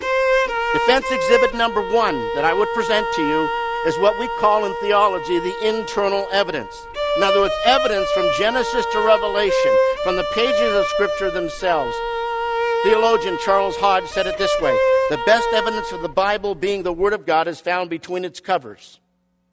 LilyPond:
\new Staff \with { instrumentName = "violin" } { \time 4/4 \tempo 4 = 119 c''4 ais'4 c''4 ais'4~ | ais'1~ | ais'1~ | ais'4.~ ais'16 d''4 dis''4 d''16~ |
d''8. ais'2 c''4 d''16~ | d''2. ais'4~ | ais'1 | dis''8 d''8 c''4 ais'2 | }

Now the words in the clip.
Defense exhibit number one that I would present to you is what we call in theology the internal evidence. In other words, evidence from Genesis to Revelation, from the pages of Scripture themselves. Theologian Charles Hodge said it this way The best evidence of the Bible being the Word of God is found between its covers.